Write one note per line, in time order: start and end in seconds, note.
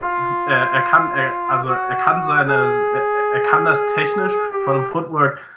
0.01 1.66 F4
1.66 2.47 F#4
2.47 4.51 G#4
4.51 4.92 G4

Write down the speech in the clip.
er, er kann, er, also er kann seine, er, kann das technisch von dem Footwork.